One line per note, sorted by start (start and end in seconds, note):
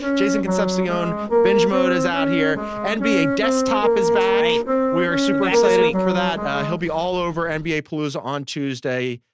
0.00 0.42 C#4
0.46 0.87 F#3
0.87 1.29 G#3
1.29 1.70 A#3
1.70 2.12 C4
2.12 2.54 C#4
2.55 2.97 G#3
2.99 3.40 C#4
3.40 3.81 C4
3.81 4.65 A#3
4.66 5.08 C4
5.08 5.50 C#4
5.51 5.92 A#3
5.92 6.34 F#3
6.35 6.77 G#3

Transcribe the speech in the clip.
Jason Concepcion, binge mode is out here. NBA Desktop is That's back. right. We are super excited for that. Uh, he'll be all over NBA Palooza on Tuesday.